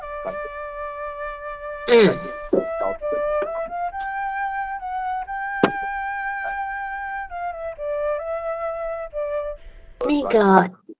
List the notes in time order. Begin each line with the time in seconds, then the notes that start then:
0.00 D5
2.52 E5
3.00 D5
3.44 E5
3.68 F5
3.91 G5
4.79 F#5
5.26 G5
7.30 F5
7.52 E5
7.77 D5
8.18 E5
9.12 D5